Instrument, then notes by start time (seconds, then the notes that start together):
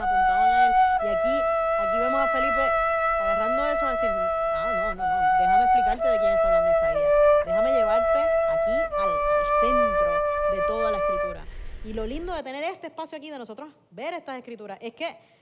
flute
0.00 F#5
0.98 E5
4.95 F#5
5.97 E5
6.94 D5
7.46 E5
8.90 D5